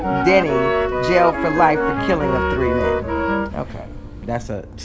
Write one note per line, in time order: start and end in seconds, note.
0.00 0.24 F#3
0.00 0.45 C#4
0.00 0.24 A#4
0.00 0.43 F#5
0.25 0.46 G#3
0.25 0.45 C5
0.45 0.89 A#3
0.45 1.31 F#4
0.45 0.88 C#5
0.45 0.90 E5
0.89 1.31 B3
0.89 1.21 B4
0.89 1.32 D#5
1.21 1.31 A#4
1.31 1.52 C#4
1.31 1.52 E4
1.31 1.74 G#4
1.31 2.61 C#5
1.52 1.72 B3
1.52 1.73 D#4
1.72 1.94 A#3
1.72 2.17 C#4
1.72 1.95 F#4
1.95 2.18 G#3
1.95 2.16 G#4
2.17 2.60 F#3
2.17 3.03 F#4
2.17 2.58 A#4
2.58 2.81 B3
2.58 3.01 B4
2.58 3.01 D#5
2.81 3.01 A#3
3.01 3.22 G#3
3.01 3.47 E4
3.01 3.50 A#4
3.01 3.45 C#5
3.27 3.48 G3